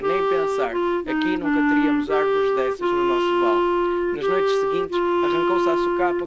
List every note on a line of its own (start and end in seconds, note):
0.00 0.70 G4
0.70 1.03 F4
1.03 1.38 D#4
1.40 2.06 D4
2.06 2.76 G4
2.78 4.18 F4
4.19 4.89 G4
4.89 6.25 F4